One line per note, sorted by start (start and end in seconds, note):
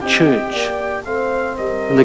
0.00 0.52 C4
0.00 1.03 G4
0.00 0.51 D#5
0.00 1.04 G5
0.51 1.04 A#3
0.51 1.02 D5
1.05 1.56 A3
1.05 2.04 C4
1.05 1.56 C5
1.05 1.56 F5
1.56 2.04 G3
1.56 2.04 A#4
1.56 2.04 D#5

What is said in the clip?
church, and the